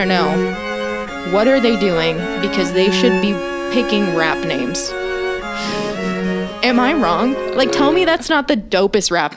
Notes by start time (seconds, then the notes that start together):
0.00 F#3 F#4 A#4 F#5
0.52 G#3 G#4 C5
1.07 C#4 C#5 F5
1.90 B3
2.14 A3 C#4 F#5
2.43 G#3
2.70 F#3 F#4 A5
3.24 C#4 F4 G#5
4.84 A#3 F#4 F#5
5.40 G#3 G#4 F5
5.69 D#5
5.94 F#3 A#4 E5
6.24 D#5
6.47 G#3 G#4
7.06 C5
7.32 F#4
7.56 C#3 F4 G#4 C#5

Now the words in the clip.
to know what are they doing because they should be picking rap names. Am I wrong? Like, tell me that's not the dopest rap